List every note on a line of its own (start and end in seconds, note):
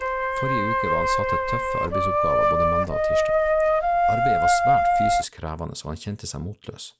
0.00 1.89 C5
1.90 2.86 D5
2.88 3.81 D#5
3.81 5.23 F5